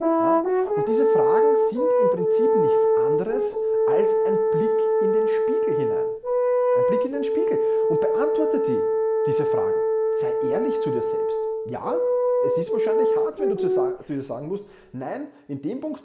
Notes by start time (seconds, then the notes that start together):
0.00 E4
0.44 F#4
0.66 G#4
0.86 A4
1.75 B4
2.16 A4
3.28 G#4
3.53 A4
6.23 B4
7.11 A4
11.82 B4
12.66 A4
13.37 G4
13.55 F#4